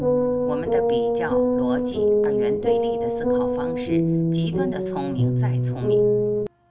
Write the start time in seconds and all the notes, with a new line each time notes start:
0.00 B3
0.66 A#3
1.29 B3
1.94 G#3
2.64 A#3
3.23 B3
3.87 E3
4.52 F#3
5.17 B2
5.82 G#3